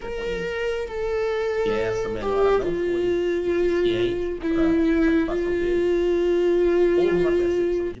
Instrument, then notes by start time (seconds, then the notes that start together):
viola
0.01 A#4
0.88 A4
2.21 G4
2.62 F4
4.42 E4
5.30 F4